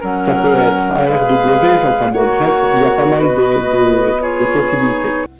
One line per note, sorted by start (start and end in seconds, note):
0.00 1.07 F#3
0.00 1.06 C#4
0.00 1.05 A#4
0.00 1.07 F#5
1.05 2.13 G#3
1.05 2.14 G#4
1.05 2.11 B4
1.05 2.11 F5
2.11 3.18 A#3
2.11 4.20 F#4
2.11 3.18 C#5
2.11 3.16 F#5
3.16 5.26 B3
3.16 4.21 B4
3.16 4.22 D#5
4.20 4.73 F4
4.20 5.26 G#4
4.20 5.26 C#5
4.75 5.26 D#4